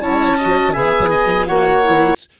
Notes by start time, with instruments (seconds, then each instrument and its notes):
0.00 bassoon C#4, clarinet E4, oboe C#5, flute A5
0.37 clarinet F#4, oboe D#5
0.72 bassoon B3, clarinet G#4, oboe E5, flute G#5
1.09 oboe D#5
1.46 bassoon A#3, clarinet F#4, oboe C#5, flute F#5
1.82 clarinet E4